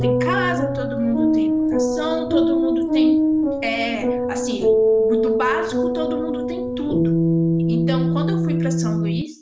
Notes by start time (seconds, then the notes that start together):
0.00 B3
0.57 C#4
1.14 D#4
1.72 B3
2.30 E4
2.87 D#4
3.42 C#4
4.02 B3
4.60 A3
5.71 B3
6.91 E3